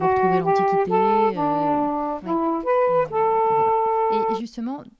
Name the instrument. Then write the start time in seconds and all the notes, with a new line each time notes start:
saxophone
0.00 F#4
0.42 G4
0.88 A4
1.32 D4
2.22 E4
2.63 B4
3.10 A4